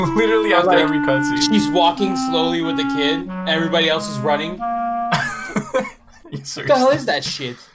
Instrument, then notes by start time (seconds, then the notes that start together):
clarinet
0.00 E4
0.65 D4
1.94 C4
2.58 C#4
3.24 F#3
3.92 G#3
4.57 A#3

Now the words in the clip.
Literally Or, after like, every cutscene. She's walking slowly with the kid. Everybody else is running. You What the hell is that shit?